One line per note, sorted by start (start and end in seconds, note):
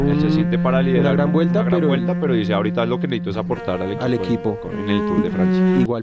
0.00 3.52 F3
3.55 4.71 A#3
4.71 5.29 G#3
5.30 5.86 F#3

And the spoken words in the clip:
un, Él se siente para liderar una gran un- vuelta, una gran pero vuelta, pero dice ahorita lo que necesito es aportar al equipo, Al en- equipo. En, el Tour de Francia. igual